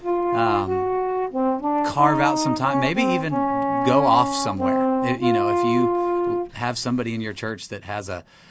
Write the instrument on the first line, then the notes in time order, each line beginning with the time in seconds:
saxophone
0.00 F4
0.63 F#4
1.30 C4
1.60 D4
1.95 D#4
2.58 C#4
2.92 C4
3.26 C#4
4.54 C4
5.17 F4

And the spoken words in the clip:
Um, carve out some time. Maybe even go off somewhere. It- you know, if you have somebody in your church that has a